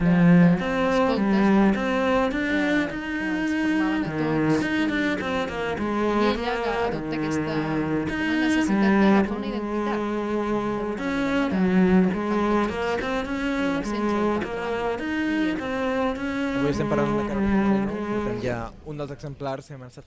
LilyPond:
\new Staff \with { instrumentName = "cello" } { \time 4/4 \tempo 4 = 104 f4 c'4 g4 c'4 | d'4 dis'2 dis4 | dis'8 d'8 c'8 ais8 gis4 ais4 | dis2 dis'4 g4 |
gis2. cis'4 | fis4 gis4 ais8 c'8 cis'4 | gis4 ais4 dis'4 c'4 | cis'4 gis4 g4 gis4 | }